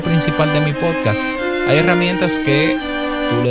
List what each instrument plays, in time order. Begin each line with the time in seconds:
0.00 cello B3, viola D4, violin D5 G5
0.69 cello C4, viola D#4, violin C5
0.75 violin G#5
1.04 violin G5
1.37 cello D4, viola F4, violin F5
1.72 violin A#4
2.07 cello D#4, viola D#4, violin G5
2.43 violin C5
2.79 cello B3, viola D4, violin D5